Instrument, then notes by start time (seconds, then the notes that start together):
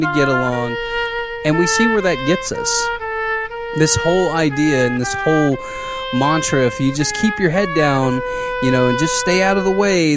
oboe
0.01 F4
0.51 A#4
1.51 A4
1.98 C5
2.53 A#4
2.99 A4
3.49 A#4
4.49 G#4
5.01 G4
5.52 C5
6.97 G#4
7.52 C#5
8.01 B4